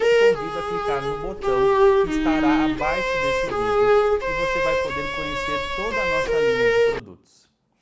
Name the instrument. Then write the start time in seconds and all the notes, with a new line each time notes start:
viola
0.00 A#4
0.35 G#4
1.42 G4
2.06 D#4
2.79 C5
3.50 G#4
4.20 C5
4.88 C#5
5.91 C5
6.26 A#4